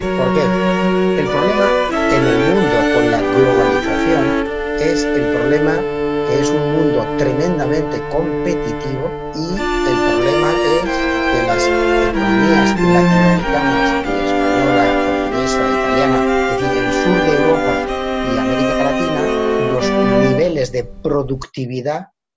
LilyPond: <<
  \new Staff \with { instrumentName = "violin" } { \time 4/4 \tempo 4 = 94 cis''2 d''4 e''8 fis''16 g''16 | fis''4 g''2 f''4~ | f''1~ | f''2. a''4 |
ais''4 g''4 f''4 g''4 | a''4 g''4 f''2 | e''4. f''8 g''4. f''8 | dis''2. d''4 | }
  \new Staff \with { instrumentName = "violin" } { \time 4/4 ais'2 b'4 a'4~ | a'4 g'4 a'2~ | a'1~ | a'2. d''4~ |
d''4 c''2 ais'4 | c''4 ais'4 g'2~ | g'1~ | g'2 fis'4 g'4 | }
  \new Staff \with { instrumentName = "viola" } { \time 4/4 fis'2. e'4 | d'2 e'4 d'4~ | d'1~ | d'2. f'4~ |
f'4 e'4 f'4 e'4 | f'8 dis'8 cis'4 d'2 | c'2 d'2 | c'2 a4 b4 | }
  \new Staff \with { instrumentName = "cello" } { \time 4/4 fis2 b4 cis'4 | d'4 b4 cis'4 d'4~ | d'4 d2.~ | d2. d'4 |
ais2 a4 g4 | f4 ais4 b2 | c'2 b2 | c'2. g4 | }
>>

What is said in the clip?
¿Por qué? El problema en el mundo con la globalización es el problema que es un mundo tremendamente competitivo y el problema es que las economías latinoamericanas y española, portuguesa, italiana, es decir, el sur de Europa y América Latina, los niveles de productividad